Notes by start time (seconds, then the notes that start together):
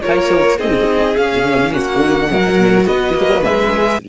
0.00 A#3 F4 A#4 C#5
0.57 C4 D#4 G#4 D#5
1.16 C#4 F5
1.71 A#3 F#4 F#5
2.30 F#3 F#4 A#4
2.86 B3 B4 D#5
3.13 A#3
3.43 G#3 G#4 E5